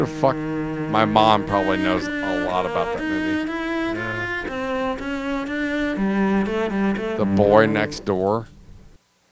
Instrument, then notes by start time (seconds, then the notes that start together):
cello
0.00 D#3
1.48 D#4
2.00 D4
2.50 A#3
2.98 D#4
3.47 E4
3.96 F4
4.48 C4
4.99 C#4
5.47 D4
5.96 G3
6.46 A3
6.70 G3
6.97 A3
7.20 G2
7.43 D3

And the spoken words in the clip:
the fuck? My mom probably knows a lot about that movie. Yeah. The Boy Next Door.